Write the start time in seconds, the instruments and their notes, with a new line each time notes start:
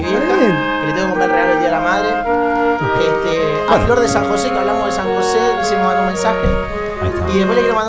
0.00 bassoon G#3, clarinet D#4, oboe C5, flute G#5
1.13 bassoon A#3, oboe G4, flute G5
1.67 bassoon G#3, oboe C5, flute F5
2.24 bassoon A#3, clarinet D4, oboe A#4
2.78 bassoon D#3, clarinet G4, flute D#5
3.34 bassoon G#3, clarinet G#4, oboe C5
3.90 bassoon C#4, oboe C#5, flute F5
4.46 bassoon C4
5.02 bassoon A#3, clarinet F#4, flute F#5
5.56 bassoon G#3, clarinet G#4, flute F5
6.10 bassoon F#3, clarinet A#4, flute D#5
6.69 bassoon G#3, clarinet G#4
6.96 clarinet F#4
7.10 clarinet F4
7.21 clarinet F#4, oboe C5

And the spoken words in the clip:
vieja, que le tengo que comprar el regalo el Día de la Madre. Este, a Bueno. Flor de San José, que hablamos de San José, recién me mandó un mensaje. Ahí está. Y después le quiero mandar